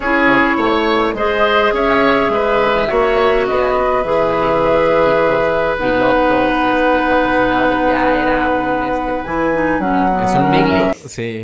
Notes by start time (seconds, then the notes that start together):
0.00 C#4 E4 G#4 C#5
0.56 A3 C#5
1.13 G#3 G#4 C5 D#5
1.72 C#4 C#5 E5
2.29 G#3 B4
2.87 A#3 F#4 C#5
3.46 B3 B4 D#5
4.03 E3 G#4 E5
5.77 B3 D#4 F#5
9.24 E3 E4 G#5
9.53 D#4
9.78 F#3 C#4 F#5
10.11 B3
10.39 C#4 A#4
10.68 E5